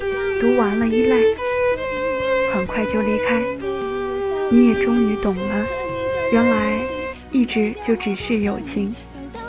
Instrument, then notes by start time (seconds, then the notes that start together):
violin
0.00 G4
0.90 A4
1.37 B4
1.76 C5
2.67 B4
3.60 G4
5.36 C5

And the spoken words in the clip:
读完了依赖，很快就离开。你也终于懂了，原来一直就只是友情。